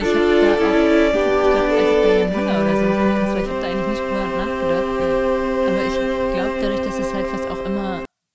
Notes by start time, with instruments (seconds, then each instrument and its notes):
0.00 cello D4, viola F4, violin A4 D5
0.57 cello C#4, viola E4
1.12 cello B3, viola D4, violin G4
1.69 violin A4
2.29 cello G3, viola G4, violin B4
3.44 cello C4, violin C5 E5